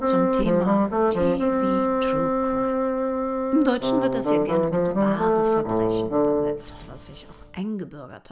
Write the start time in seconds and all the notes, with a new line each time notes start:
0.00 C4
0.44 F3
0.64 G3
0.90 A3
1.14 F3
1.38 C4
3.79 C3
4.23 D3
4.46 E3
4.71 F3
4.94 G3
5.17 A3
5.64 A2
6.09 D3